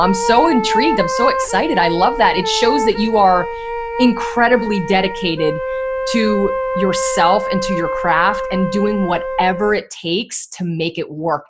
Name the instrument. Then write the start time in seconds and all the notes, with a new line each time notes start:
flute
0.01 A#4
0.49 A4
0.97 C5
1.48 A#4
2.41 A4
2.93 A#4
5.35 C5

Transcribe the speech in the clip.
I'm so intrigued. I'm so excited. I love that. It shows that you are incredibly dedicated to yourself and to your craft and doing whatever it takes to make it work.